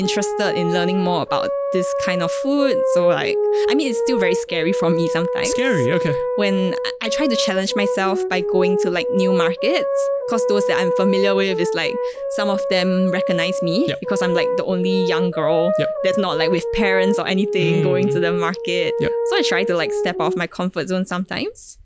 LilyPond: \new Staff \with { instrumentName = "horn" } { \time 4/4 \tempo 4 = 94 gis'2 cis''2 | c''4 gis'4 ais'4 b'4~ | b'2. cis''4 | b'8 fis'8 gis'4 b'4 cis''4 |
b'2 a'8 b'8 cis''4~ | cis''2 b'4 ais'4 | dis''4 cis''8 b'8 ais'4 gis'4~ | gis'4 ais'2 gis'8 fis'8 | }